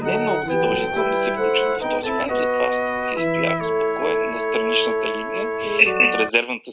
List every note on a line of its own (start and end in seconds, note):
0.00 0.43 F#3
0.00 0.45 D#4
0.00 0.45 A4
0.00 0.49 F#5
0.43 0.65 E3
0.43 0.91 B3
0.49 0.71 G4
0.49 1.36 G5
0.69 0.92 F#3
0.69 0.93 A4
0.92 1.36 G3
0.92 1.80 E4
0.92 1.36 B4
1.36 1.81 A3
1.36 1.79 C5
1.36 1.81 F#5
1.79 2.04 B3
1.79 2.02 D#4
1.79 2.01 B4
1.79 2.03 G5
2.01 2.27 C4
2.01 2.28 E4
2.01 2.24 A4
2.01 2.25 A5
2.26 3.15 B3
2.26 3.16 F#4
2.26 3.60 B4
2.26 3.16 D#5
3.15 3.60 E3
3.15 5.84 E4
3.15 3.60 E5
3.60 5.61 A3
3.60 6.29 A4
3.60 5.83 C#5
5.63 5.84 G#3
5.84 6.28 F#3
5.84 6.29 F#4
5.84 6.29 D5